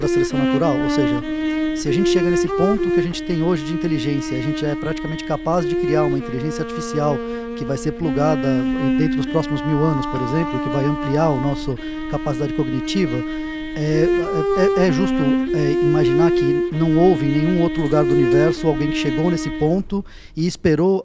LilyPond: \new Staff \with { instrumentName = "viola" } { \time 4/4 \tempo 4 = 97 f'8 c'8 d'4 dis'4 f'4 | g'8 f'8 dis'2.~ | dis'4 f'4 ais2~ | ais4 c'2 d'4~ |
d'2. dis'4~ | dis'2~ dis'8 f'8 g'4 | c'4 f'2 dis'4~ | dis'4 f'4 dis'2 | }